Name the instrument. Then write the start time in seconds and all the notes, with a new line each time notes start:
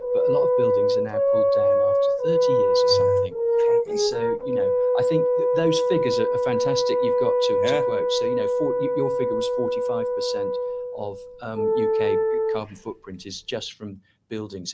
horn
0.00 B4
1.10 C#5
2.18 B4
3.31 A#4
3.86 G#4
4.12 A#4
4.40 B4
11.54 A4